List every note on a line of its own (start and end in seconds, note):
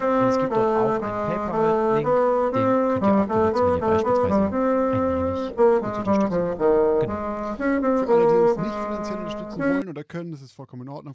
0.00 0.49 C4
0.49 0.99 A3
1.01 1.51 G#3
1.51 2.01 A3
2.03 2.51 B3
2.51 3.00 C4
3.00 3.25 G3
3.28 3.52 A3
3.52 3.77 B3
3.80 4.03 A3
4.03 4.28 B3
4.28 4.50 G3
4.50 5.51 C4
5.56 5.80 A#3
5.80 6.04 G#3
6.04 6.29 G3
6.29 6.55 F3
6.58 7.07 D#3
7.07 7.57 G#3
7.58 7.81 C#4
7.81 8.06 C4
8.06 8.55 A#3
8.55 9.56 G#3
9.58 9.82 C#4